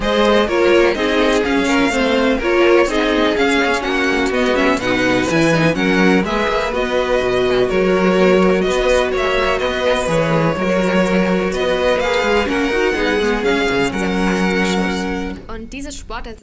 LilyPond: <<
  \new Staff \with { instrumentName = "violin" } { \time 4/4 \tempo 4 = 125 dis''4 cis''4 dis''4 f''4~ | f''4 cis''4 dis''4 f''4 | fis''4 dis''8 e''8 fis''4 gis''4 | fis''4 e''4 dis''2 |
cis''2 dis''4 e''4 | dis''4 cis''2. | dis''4 f''4 fis''2 | f''4 fis''2. | }
  \new Staff \with { instrumentName = "violin" } { \time 4/4 c''4 ais'4 gis'4. ais'8 | c''4 ais'4 gis'2 | fis'2 b'2 | ais'4 b'2. |
ais'2 b'4 cis''4 | b'2 ais'2 | b'2 ais'4 gis'4~ | gis'4 ais'2. | }
  \new Staff \with { instrumentName = "viola" } { \time 4/4 gis'4 f'4 dis'4 cis'4 | c'4 f'4 dis'4 cis'4~ | cis'4 b8 cis'8 dis'4 e'8 dis'8 | cis'4 gis'4 fis'2~ |
fis'1~ | fis'4 gis'4 fis'2~ | fis'4 gis'4 cis'8 fis'8 dis'8 b8 | cis'1 | }
  \new Staff \with { instrumentName = "cello" } { \time 4/4 gis4 ais4 c'4 cis'4 | a4 ais4 c'4 cis'4 | ais4 b4 b,4 e4 | fis4 gis8 ais8 b4 b,4 |
fis2 b4 ais4 | b4 e4 fis2 | b4 ais8 gis8 ais8 dis'8 b8 gis8 | cis'8 cis8 fis2. | }
>>